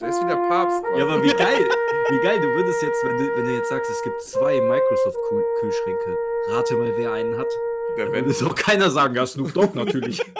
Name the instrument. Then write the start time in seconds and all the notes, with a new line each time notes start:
horn
0.01 F4
0.83 A#4
4.33 C5
5.14 A#4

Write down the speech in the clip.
Der ist wie der Papst quasi. Ja, aber wie geil. Wie geil, du würdest jetzt, wenn du, wenn du jetzt sagst, es gibt zwei Microsoft-Kühlschränke, rate mal, wer einen hat. Der Dann würde es auch keiner sagen, ja, Snoop Dogg natürlich.